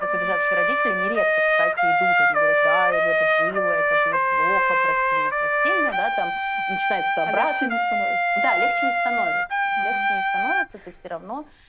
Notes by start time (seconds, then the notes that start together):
0.00 D5
1.14 D#5
1.76 F5
2.34 D5
2.91 D#5
3.54 D5
4.12 C5
5.31 D5
5.91 G5
7.70 F5
9.49 G5